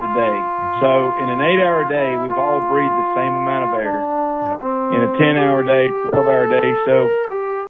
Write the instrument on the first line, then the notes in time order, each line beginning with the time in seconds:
trombone
0.00 F4
1.94 E4
2.29 F4
3.82 D4
4.61 C4
5.36 G4
6.13 A4
6.90 A#4
7.30 G4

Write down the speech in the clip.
the day. Mhm. So in an eight hour day, we've all breathed the same amount of air. Yep. In a 10 hour day, 12 hour day. So